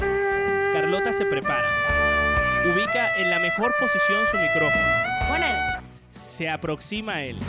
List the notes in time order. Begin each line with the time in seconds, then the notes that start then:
0.00 G4
1.43 D5
2.87 E5
3.61 D5
4.33 E5
5.04 F#5